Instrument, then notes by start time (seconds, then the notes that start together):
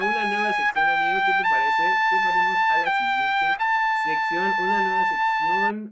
trumpet
0.00 G#5
0.75 G5
1.44 A5
2.85 G5
3.59 A5